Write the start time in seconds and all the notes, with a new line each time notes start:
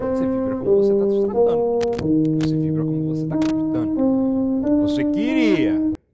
0.00 C4
0.64 G3
1.33 A#3
2.00 D#3
3.30 D#4
3.96 C4
4.62 D4
5.27 D#4